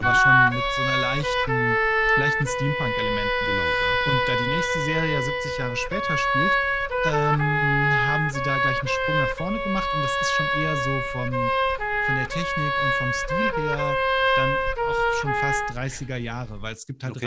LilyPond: \new Staff \with { instrumentName = "oboe" } { \time 4/4 \tempo 4 = 122 fis'4 cis''4. b'8 a'4~ | a'4 b'2.~ | b'1 | cis''2 b'8 a'8 gis'4~ |
gis'4 cis''4 c''4 cis''4~ | cis''2. c''4 | gis'4 cis''2 c''8 ais'8 | c''2 ais'4 gis'4 | }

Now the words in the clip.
aber schon mit so einer leichten leichten Steampunk-Elementen. Genau, ja. Und da die nächste Serie ja 70 Jahre später spielt, ähm, haben sie da gleich einen Sprung nach vorne gemacht und das ist schon eher so vom, von der Technik und vom Stil her dann auch schon fast 30er Jahre, weil es gibt halt okay.